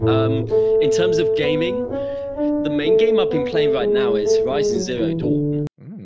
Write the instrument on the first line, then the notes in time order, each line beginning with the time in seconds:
tuba
0.00 A2
0.49 A3
1.41 B3
1.90 C#4
2.36 D4
2.84 A3
3.29 B3
3.52 A3
3.78 G#3
4.24 A3
4.49 G#3
4.72 F#3
4.96 E3
5.21 D3